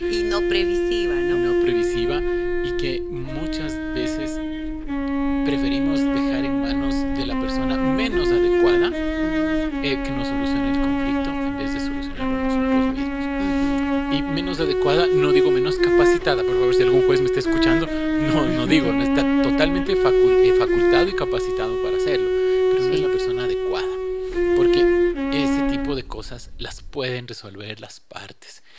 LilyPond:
\new Staff \with { instrumentName = "viola" } { \time 4/4 \tempo 4 = 74 f'1 | dis'2 cis'2~ | cis'4 c'4 f'4 dis'4 | cis'2. c'4 |
cis'2 fis'4. f'8 | fis'4. e'8 dis'4 cis'4~ | cis'8 fis'4 f'8 fis'2~ | fis'2 f'4 cis'4 | }